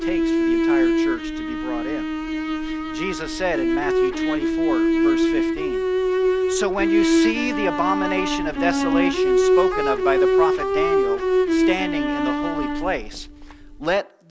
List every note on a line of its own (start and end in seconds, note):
0.00 1.17 E4
1.17 3.52 D#4
3.53 3.81 E4
3.81 4.11 F#4
4.14 4.39 D#4
4.39 5.56 E4
5.56 6.74 F#4
6.78 7.34 E4
7.34 8.51 D4
8.55 9.13 C#4
9.13 9.71 F#4
9.71 9.97 G#4
9.97 10.56 F#4
10.58 11.17 G4
11.19 11.47 F#4
11.47 11.76 E4
11.77 12.95 D4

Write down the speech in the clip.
takes for the entire church to be brought in. Jesus said in Matthew 24, verse 15, So when you see the abomination of desolation spoken of by the prophet Daniel standing in the holy place, let